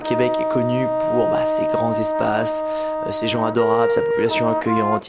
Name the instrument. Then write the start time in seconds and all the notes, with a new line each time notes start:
trombone
0.00 D#4
3.56 A#4
4.28 D#4
4.64 F4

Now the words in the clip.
Québec est connu pour bah, ses grands espaces, euh, ses gens adorables, sa population accueillante.